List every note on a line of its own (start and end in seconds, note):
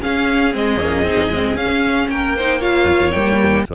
0.00 0.51 C#4
0.00 0.54 C#4
0.00 2.09 G#4
0.00 0.54 F5
0.51 0.79 G#3
0.51 0.77 C4
0.51 1.56 D#5
0.79 1.02 A#3
0.79 1.05 C#4
1.02 1.28 C4
1.02 1.32 D#4
1.29 1.55 G#3
1.29 1.58 C4
1.55 2.07 C#4
1.55 2.37 C#4
1.55 2.08 F5
2.08 3.12 A#3
2.08 2.36 A#4
2.08 2.61 G5
2.36 2.60 D#4
2.36 2.59 C5
2.59 3.12 F4
2.59 3.63 C#5
2.59 3.11 F5
3.11 3.65 G3
3.11 3.65 A#3
3.11 3.64 G5